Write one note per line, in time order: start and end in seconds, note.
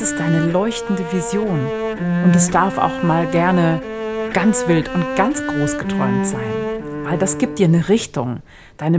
0.00 0.49 D4
0.52 1.47 A#3
1.47 1.96 A3
1.99 2.48 F3
2.51 3.82 C4
3.82 4.31 A3
4.33 4.82 B3
4.85 5.31 C4
5.31 5.80 D4
5.83 6.31 G3
6.31 6.79 A3
6.79 7.78 D3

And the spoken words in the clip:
ist deine leuchtende Vision? Und es darf auch mal gerne ganz wild und ganz groß geträumt sein. Weil das gibt dir eine Richtung. Deine